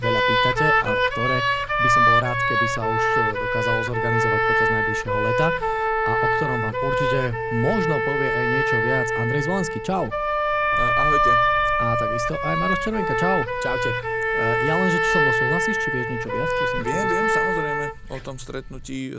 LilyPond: \new Staff \with { instrumentName = "oboe" } { \time 4/4 \tempo 4 = 107 b'4 a'8 b'8 cis''4 d''4 | cis''4 a'4 b'4 a'4~ | a'4 b'4 a'2 | b'4 a'2.~ |
a'2 d''2~ | d''2 cis''4 a'4 | b'4 a'2.~ | a'4 b'4 a'2 | }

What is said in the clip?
veľa pýtate a ktoré by som bol rád, keby sa už e, dokázalo zorganizovať počas najbližšieho leta a o ktorom vám určite možno povie aj niečo viac Andrej Zvon Zvolenský, čau. Ahojte. A takisto aj Maroš Červenka, čau. Čaute. Ja len, že či so mnou súhlasíš, či vieš niečo viac? Či si niečo viem, viem, samozrejme o tom stretnutí